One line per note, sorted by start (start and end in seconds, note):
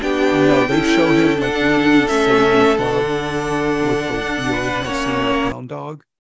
0.00 0.69 B3
0.00 0.69 D4
0.00 0.69 G4
0.00 1.40 G5
0.69 1.38 C#4
0.69 1.37 E4
0.69 4.48 A4
1.37 2.06 D4
1.37 2.08 D4
1.37 2.08 F#5
2.08 2.77 A3
2.08 2.77 C#4
2.08 2.77 E5
2.77 4.15 D3
2.77 4.85 D4
2.77 5.52 F#5
4.15 4.83 D4
4.51 4.84 B4
4.84 5.52 A#3
4.84 5.52 C#4
4.84 5.52 C#5